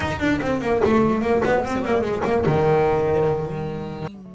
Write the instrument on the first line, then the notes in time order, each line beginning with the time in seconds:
double bass
0.00 D#4
0.19 D4
0.41 C4
0.61 A#3
0.84 A3
1.21 A#3
1.44 B3
1.64 C4
1.85 A#3
2.01 G#3
2.24 A#3
2.46 D#3